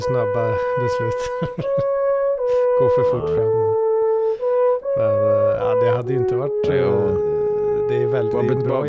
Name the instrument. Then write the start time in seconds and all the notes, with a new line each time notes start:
horn
0.00 B4
1.60 C#5
2.37 B4
3.19 A4
4.39 B4
4.82 C#5
5.58 B4
6.03 F#4
6.41 G#4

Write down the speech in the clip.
snabba beslut. Gå för fort Nej. fram. Men eh, ja, det hade ju inte varit... Ja. eh, Det är väldigt vad, det är bra vad,